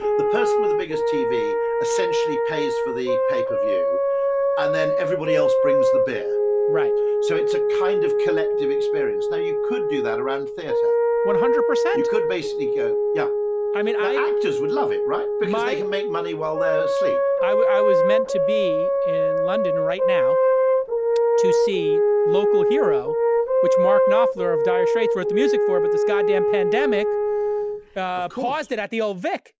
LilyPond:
\new Staff \with { instrumentName = "horn" } { \time 4/4 \tempo 4 = 69 gis'4 ais'2~ ais'8 c''8 | cis''2 c''4 gis'4~ | gis'1~ | gis'16 ais'2 gis'4.~ gis'16~ |
gis'2. cis''4 | c''4 cis''2 c''4 | ais'4 gis'4. ais'8 c''4 | ais'4 gis'2. | }